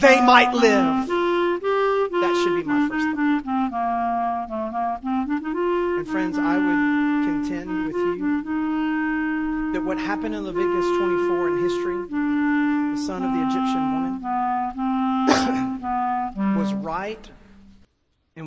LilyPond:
\new Staff \with { instrumentName = "clarinet" } { \time 4/4 \tempo 4 = 114 b4 c'4 f'4 g'4 | f'4 d'8 dis'8 d'8 c'8 ais4~ | ais8 a8 ais8 c'8 d'16 dis'16 f'4 dis'8 | d'2~ d'8 dis'8 f'8 d'8 |
dis'1 | f'2. d'4~ | d'4 c'2 b4 | c'2 b4 g4 | }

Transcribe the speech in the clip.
they might live? That should be my first thought. And friends, I would contend with you that what happened in Leviticus 24 in history, the son of the Egyptian woman, was right and